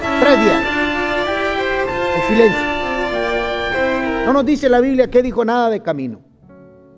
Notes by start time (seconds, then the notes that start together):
0.00 C#4 E4 E5 A5
0.63 D4 F4 D5
1.23 E4 G4 G5
1.57 C5
1.86 F4 A5
2.19 E4
2.49 D4 D5
2.80 C4
3.10 A#3 G5
3.72 C4 E4 C5
4.04 A#4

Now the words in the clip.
tres días en silencio. No nos dice la Biblia que dijo nada de camino.